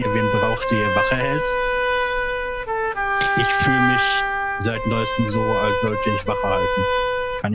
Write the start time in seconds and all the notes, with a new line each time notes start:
0.00 B4
0.60 C5
1.18 B4
2.66 A4
2.95 G4
4.73 C5
5.31 B4
5.91 C5
6.25 B4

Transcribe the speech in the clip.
ihr wen braucht, der ihr Wache hält, ich fühle mich seit neuestem so, als sollte ich Wache halten. Kann